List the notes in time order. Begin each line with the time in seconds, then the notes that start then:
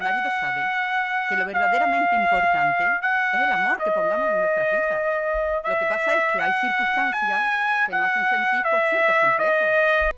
0.00 F#5
1.53 F5
3.01 F#5
3.79 D#5
5.64 E5
6.39 F#5
7.12 G#5
7.91 F#5
8.64 E5
9.38 D#5